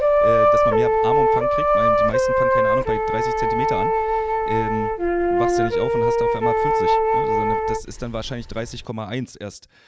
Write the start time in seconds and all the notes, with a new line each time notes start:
0.00 D5
0.71 A4
1.40 D5
2.12 C5
2.85 A4
4.98 F4
5.69 A#4
6.40 A4